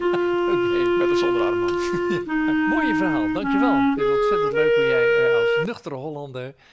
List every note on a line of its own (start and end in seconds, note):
0.00 2.25 F4
2.25 3.39 D#4
3.40 3.96 C#4
3.96 4.52 G#4
4.52 5.66 A#4